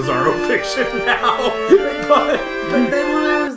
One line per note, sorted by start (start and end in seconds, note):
0.00 0.58 D4
0.00 0.59 F4
0.00 1.17 D5
0.00 0.57 A5
0.57 1.17 A#3
0.57 1.17 G4
0.57 1.15 G5
1.16 1.75 A3
1.16 2.36 A4
1.16 1.75 C#5
1.16 1.75 E5
1.75 2.32 D4
1.75 2.34 D5
1.75 2.34 F5
2.32 2.91 E4
2.32 2.89 G4
2.32 3.48 C5
2.32 2.92 G5
2.89 3.48 F4
2.89 3.48 A5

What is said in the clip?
bizarro fiction now, But- but, But then when I was